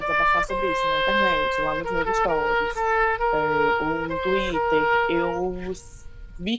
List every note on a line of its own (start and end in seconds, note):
0.00 0.45 D5
0.49 1.84 C5
1.84 2.05 A#4
2.05 2.27 A4
2.28 2.74 A#4
2.75 3.19 A4
3.19 4.09 A#4
4.09 4.52 C5
4.52 5.43 A#4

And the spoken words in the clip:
desabafar sobre isso na internet, lá nos meus stories, é, ou no Twitter, eu vi